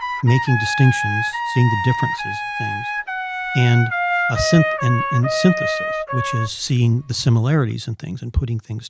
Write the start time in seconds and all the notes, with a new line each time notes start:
0.00 B5
0.26 A#5
0.46 G#5
1.32 A#5
2.17 G#5
3.06 F#5
3.90 F5
4.35 D#5
4.78 C#5
5.22 D#5
6.07 C#5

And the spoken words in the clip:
making distinctions, seeing the differences in things, and a synth and, and synthesis, which is seeing the similarities in things and putting things